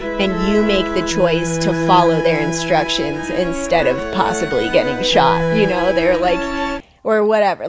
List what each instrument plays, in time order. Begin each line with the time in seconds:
0.00 cello G#3, viola E4, violin B4 E5
0.30 violin A4
0.56 violin B4
1.10 cello E3, violin G#5
2.83 cello E4
3.15 cello D#4
3.41 cello C#4, violin C#5
3.69 cello B3
3.94 cello A3, violin F#5
4.51 cello B3, viola D#4, violin B4
5.10 cello E3, viola E4, violin G#5
5.69 cello E4
5.96 cello D#4
6.22 cello C#4, violin C#5 A5